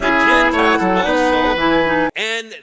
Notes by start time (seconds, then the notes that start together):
0.00 C#4 E4 G#4 E5
0.27 B3
0.51 A3 C#5 F#5
0.78 F#3 A4
1.02 B3 D#4 B4
1.55 E3 E4 G#5
1.86 D#4